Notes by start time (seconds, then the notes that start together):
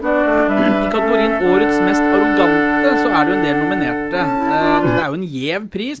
0.00 B3 D4 F#4 D5
0.25 A3
0.47 G3 B4 E5
0.92 A3 C#4 A4
1.40 D3 D4 F#5
4.11 C#4 A5
4.36 E4
4.57 D4 F4 D5
4.81 B4 G#5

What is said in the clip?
I kategorien Årets mest arrogante så er det jo en del nominerte. Eh, Det er jo en gjev pris.